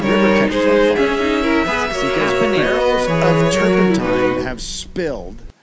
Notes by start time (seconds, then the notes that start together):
0.00 G3 D#4 A#4 C#5
0.49 G#3 G#4 C5
0.95 C#4 E5
1.19 D#4
1.42 E4 A#4
1.66 B3 G#4 B4
1.90 A#3 F#4 C#5
2.61 B3 D#5
2.81 B4
3.05 E3 G#4 C#5
3.52 F#3 F#4 A#4
3.89 E4
4.00 B2 D#4 F#4 B4